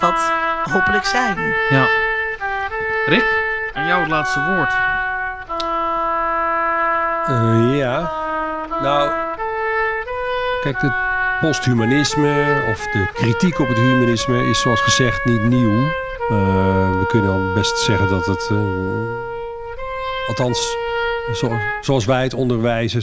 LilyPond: \new Staff \with { instrumentName = "oboe" } { \time 4/4 \tempo 4 = 88 e'4 fis'8 g'8 a'4. g'8 | a'4. g'8 fis'2 | e'2.~ e'8. dis'16~ | dis'8. e'4 a'4 b'4 fis'16~ |
fis'4~ fis'16 gis'8 a'4 gis'8 ais'8 c''16~ | c''8. cis''2 c''4 ais'16~ | ais'1~ | ais'4 c''4 ais'4. gis'8 | }